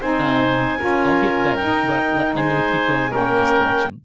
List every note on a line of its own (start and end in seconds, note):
0.00 0.79 C4
0.00 0.79 D#4
0.00 0.78 C5
0.00 1.56 G#5
0.78 1.58 C#4
0.78 1.57 F4
0.78 2.34 A#4
1.56 2.34 D#4
1.56 3.09 D#4
1.56 2.33 G5
2.34 3.12 G#3
2.34 3.10 C5
2.34 3.13 G#5
3.09 3.87 C#4
3.09 3.88 A#4
3.09 3.90 G5
3.17 3.90 A#3